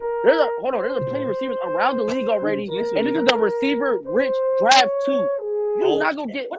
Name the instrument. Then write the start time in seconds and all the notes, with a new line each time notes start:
horn
0.00 A#4
0.69 C5
2.68 A#4
4.05 C5
4.72 C#5
5.38 G#4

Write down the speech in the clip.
there's a hold on. There's a plenty of receivers around the league already, and this is a receiver rich draft too. You're oh, not gonna get.